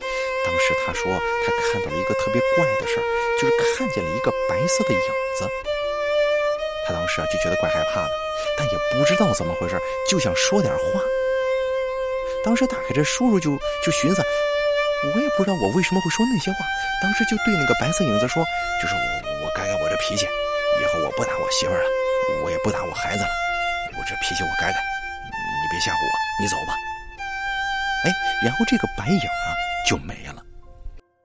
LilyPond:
\new Staff \with { instrumentName = "violin" } { \time 4/4 \tempo 4 = 64 c''4 ais'4 c''4 ais'4 | c''2 d''4 dis''4~ | dis''4 d''4 c''2~ | c''2~ c''8 d''4.~ |
d''8 ais''4 g''4 f''8 dis''8 f''8~ | f''8 dis''4 d''4 c''4.~ | c''8 f''4 g''4. a''4~ | a''4 g''2 f''4 | }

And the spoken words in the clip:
当时他说他看到了一个特别怪的事儿，就是看见了一个白色的影子。他当时啊就觉得怪害怕的，但也不知道怎么回事，就想说点话。当时打开这叔叔就就寻思。我也不知道我为什么会说那些话，当时就对那个白色影子说：“就是我，我改改我这脾气，以后我不打我媳妇了，我也不打我孩子了，我这脾气我改改，你你别吓唬我，你走吧。”哎，然后这个白影啊就没了。